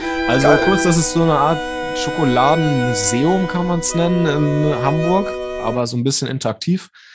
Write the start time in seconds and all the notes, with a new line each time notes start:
0.00 E4 B4 G5
0.97 B3 D#4 F#5
3.88 F#4 D#5